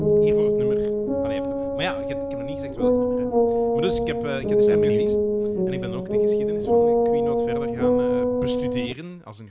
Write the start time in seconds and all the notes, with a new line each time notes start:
0.00 G#3
1.07 C#4
2.80 B3
3.30 A#3
4.43 G#3
5.55 F#3
6.08 G#3
6.66 A#3
7.79 B3